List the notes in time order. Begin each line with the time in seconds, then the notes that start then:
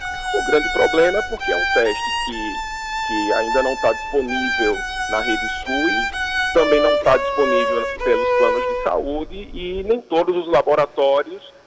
0.00 F#5
1.39 G5
1.84 A#5
2.32 A5
4.27 G5
4.72 F#5
5.65 G5
6.12 F#5
6.56 D5
7.04 C#5
7.99 B4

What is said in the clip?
O grande problema é porque é um teste que, que ainda não está disponível na rede SUS, também não está disponível pelos planos de saúde e nem todos os laboratórios